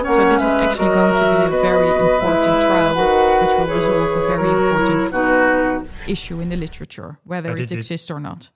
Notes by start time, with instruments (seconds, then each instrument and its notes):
0.00 clarinet C#4, oboe C#5, flute F#5
0.07 bassoon A#3
0.38 bassoon G#3, oboe B4, flute E5
0.74 bassoon F#3, clarinet F#4, oboe A#4, flute D#5
1.12 flute E5
1.49 bassoon B3, oboe B4, flute D#5
2.20 bassoon G#3, clarinet E4, flute E5
2.93 bassoon D#3, clarinet F#4, flute F#5
3.66 bassoon E3, clarinet G#4, flute C#5
4.36 bassoon F#3, clarinet F#4, oboe A#4
4.74 clarinet E4
5.11 bassoon B2, clarinet D#4, oboe F#4, flute B4